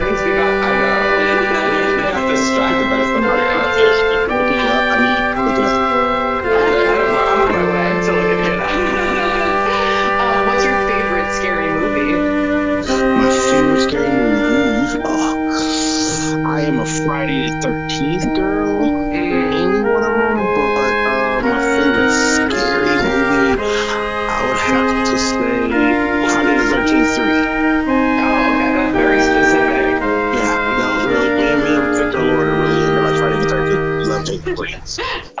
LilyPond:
<<
  \new Staff \with { instrumentName = "oboe" } { \time 4/4 \tempo 4 = 56 d''2 e''4 f''4 | g''4 e''4 f''8 e''8 d''4~ | d''1 | dis''4 f''4 g''2~ |
g''2. gis''4 | fis''4 f''4 dis''2 | f''4 g''4 gis''4 g''4 | f''2 dis''2 | }
  \new Staff \with { instrumentName = "trumpet" } { \time 4/4 b'2 c''2 | d''4 c''2. | b'1 | g'4 ais'2.~ |
ais'2 gis'8 ais'8 c''4 | ais'4 gis'8 ais'8 c''2 | ais'2 c''4 g'4 | c''4 ais'8 gis'8 g'2 | }
  \new Staff \with { instrumentName = "cello" } { \time 4/4 g'2. a'4 | g'2 f'8 g'8 a'4 | g'2. d'4 | c'4 d'4 dis'2~ |
dis'1 | cis'8 dis'8 f'8 g'8 gis'2 | f'4 dis'2.~ | dis'4 d'4 ais2 | }
  \new Staff \with { instrumentName = "tuba" } { \time 4/4 g2 c'4 b8 a8 | b4 c'8 b8 a4 f4 | g1 | c'4 ais4 dis'4 dis4~ |
dis4 dis'8 d'8 c'8 ais8 gis4 | ais8 c'8 cis'4 gis4 c'4 | d'4 dis'4 c'4 ais4 | gis4 ais4 dis2 | }
>>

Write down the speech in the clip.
because we got. I know. We, we got distracted by some of your answers. Looking it up. I need to look it up. Okay. I'm, I'm on my way to looking it up. um, what's your favorite scary movie? My favorite scary movie. Ooh, you. Oh, I am a Friday the Thirteenth girl. Mm. Any one of them, but uh, my favorite scary movie, I would have to say Friday the Thirteenth Three. Oh, okay. That's very specific. Yeah, that was really me. Me and Victor Lord are really into like Friday the Thirteenth. Love Jason Voorhees.